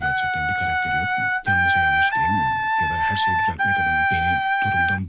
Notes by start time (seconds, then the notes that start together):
0.00 F#5
1.45 G5
2.11 A5
3.57 G5